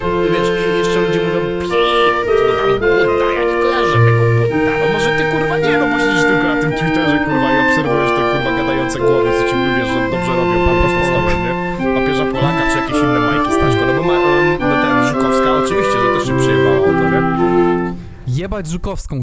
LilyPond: <<
  \new Staff \with { instrumentName = "oboe" } { \time 4/4 \tempo 4 = 107 c''2. d''4 | dis''4 f''8 dis''8 d''2 | g''2 f''2 | g''4 a''4 g''2 |
f''8 g''4. a''2~ | a''4 g''4 a''4 f''4 | g''4 a''4 g''8 f''8 e''4 | d''4 c''4 g'4 a'4 | }
  \new Staff \with { instrumentName = "viola" } { \time 4/4 a'2. ais'4~ | ais'4 c''4 ais'2~ | ais'1~ | ais'4 c''4 d''4 c''4~ |
c''1~ | c''2 e''4 d''4~ | d''8 c''4. d''4 c''4 | b'4 g'2 f'4 | }
  \new Staff \with { instrumentName = "clarinet" } { \time 4/4 f'1 | g'4 f'2. | dis'2 d'2 | dis'2 f'4 e'4 |
f'4. e'8 f'2~ | f'4 g'4 e'4 a'4 | g'4 f'4 d'4 g'4~ | g'8 f'8 e'4 c'2 | }
  \new Staff \with { instrumentName = "tuba" } { \time 4/4 f2. ais4 | a8 g8 a4 ais4 ais,4 | dis2 ais2 | dis'8 d'8 c'4 ais2 |
a4 c'4 f2~ | f4 c'4 cis'4 d'4 | e'4 f'4 b4 c'4 | g4 c4 e4 f4 | }
>>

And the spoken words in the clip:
wiesz, i jeszcze ludzie mówią, Pi, co to tam Budda? Ja nie kojarzę żadnego Budda. no może ty kurwa nie, no bo siedzisz tylko na tym Twitterze, kurwa, i obserwujesz te kurwa gadające głowy, co ci, wiesz, że dobrze robią, kurwa, Papież pod Polak. stołem, nie? Papieża Polaka, czy jakieś inne Majki Staćko, no bo ma, ten, Żukowska oczywiście, że też się przyjebała o to, nie? Jebać Żukowską.